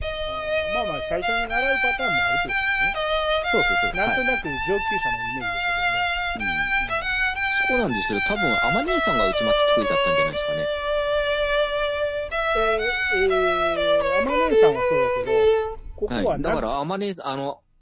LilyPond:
\new Staff \with { instrumentName = "violin" } { \time 4/4 \tempo 4 = 122 dis''2~ dis''8 f''8 g''4 | f''4 g''4 dis''4 f''4 | g''4 a''2 f''4~ | f''4 g''4 e''16 fis''8. g''4 |
a''8 g''8 f''4 e''4 d''4 | cis''4 d''2.~ | d''4 e''4 fis''4 e''4 | d''8 cis''8 b'8 a'8 b'4 a'4 | }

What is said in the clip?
あーまあまあ、最初に習うパターンもあるってことなんですね。そうそうです。なんとはいなく上級者のイメージでしたけどね。うん。うん。そこなんですけど、多分、アマ姉さんが内股得意だったんじゃないですかね。えー、えー、アマ姉さんはそうやけど、ここははい。なだから、アマ姉、あの、